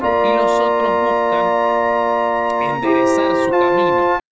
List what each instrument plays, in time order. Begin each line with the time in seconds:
0.00 tuba A#3, trombone F4, horn D5, trumpet A#5
2.81 tuba E4, trombone G4, horn C5
3.51 trombone F4, tuba F4, trumpet A5